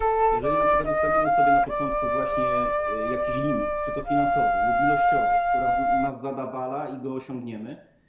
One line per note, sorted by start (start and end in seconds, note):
0.00 0.42 A4
0.42 0.84 D5
0.84 1.25 D#5
1.25 1.66 F5
1.68 4.03 D5
4.03 6.10 F5